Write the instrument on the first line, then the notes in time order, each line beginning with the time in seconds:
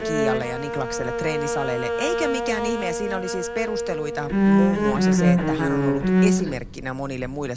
cello
0.00 A3
0.40 A#3
4.31 G3
4.74 G#3
4.97 F#3
5.16 F3
5.41 D#3
5.58 C#3
6.02 F#3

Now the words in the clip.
Kiialle ja Niklakselle treenisaleille. Eikä mikään ihme, ja siinä oli siis perusteluita muun muassa se, että hän on ollut esimerkkinä monille muille